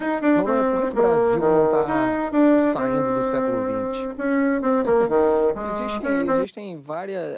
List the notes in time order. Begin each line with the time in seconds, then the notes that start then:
0.00 D#4
0.21 D4
0.45 C4
0.95 A#3
1.39 D#3
1.87 D#4
2.31 D4
2.76 C4
4.18 C#4
4.61 C4
4.85 A#3
5.08 D#3
5.54 G#3
6.01 C#4
6.27 C4